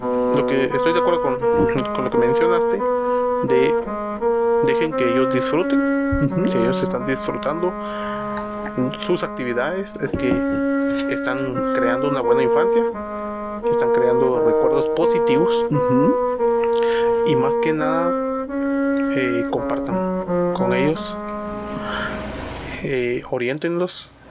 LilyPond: \new Staff \with { instrumentName = "bassoon" } { \time 4/4 \tempo 4 = 86 b,4 b4 ais8 gis8 ais4 | b4 ais8 gis8 ais4 c'4 | cis'4 fis4 gis2~ | gis2~ gis8 cis'4.~ |
cis'8 c'4 ais4 gis4 ais8~ | ais8 dis4 ais4 b4 ais8~ | ais4. c'4 cis'4. | cis8 fis8 f8 fis8 gis2 | }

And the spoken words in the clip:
lo que estoy de acuerdo con, con lo que mencionaste, de dejen que ellos disfruten, si ellos están disfrutando sus actividades, es que están creando una buena infancia, están creando recuerdos positivos y más que nada eh, compartan con ellos, eh, oriéntenlos,